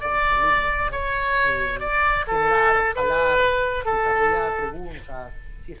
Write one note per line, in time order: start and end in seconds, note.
0.00 0.91 D5
0.91 1.79 C#5
1.79 2.25 D5
2.27 2.95 A4
2.95 3.85 B4
3.85 4.75 A4